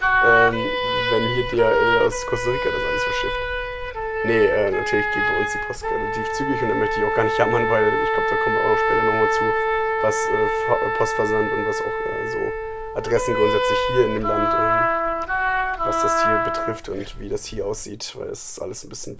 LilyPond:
\new Staff \with { instrumentName = "oboe" } { \time 4/4 \tempo 4 = 114 fis'4 b'2 ais'4 | b'2.~ b'8 a'8~ | a'4 gis'2 a'4~ | a'1~ |
a'1~ | a'1~ | a'4 b'2 e'4~ | e'4 fis'4 e'2 | }